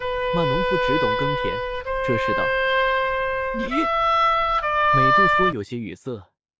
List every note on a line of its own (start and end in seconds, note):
0.00 1.84 B4
1.85 3.70 C5
3.70 4.62 E5
4.62 5.53 D5